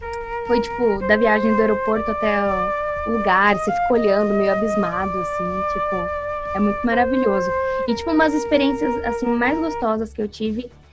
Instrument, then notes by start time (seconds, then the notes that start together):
flute
0.01 A#4
1.00 C5
1.94 D5
3.47 D#5
3.67 F5
3.93 D#5
4.90 D5
6.90 C5
7.87 A#4